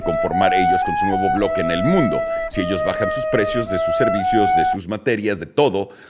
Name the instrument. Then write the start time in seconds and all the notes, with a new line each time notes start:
flute
0.00 E5
0.29 F#5
0.82 G#5
1.10 F#5
1.38 E5
2.52 D#5
3.65 E5
4.18 F#5